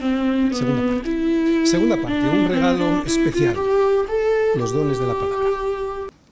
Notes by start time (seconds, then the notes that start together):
0.00 C4
0.51 B3
1.05 E4
2.07 D4
2.51 C4
2.78 D4
3.06 E4
3.33 F4
3.55 G4
4.08 A4
4.59 G4